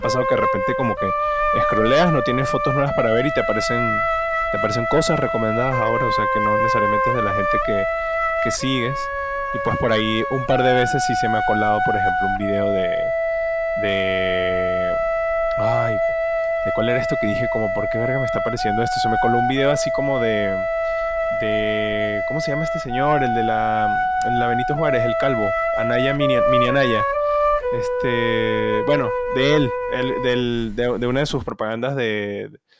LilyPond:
\new Staff \with { instrumentName = "flute" } { \time 4/4 \tempo 4 = 63 c''4 d''2 e''4~ | e''2 c''4. d''8 | e''4 cis''2 fis''4~ | fis''4 e''2.~ |
e''2.~ e''8 fis''8~ | fis''8 e''2.~ e''8 | fis''2 e''4. d''8 | cis''8 d''8 b'2. | }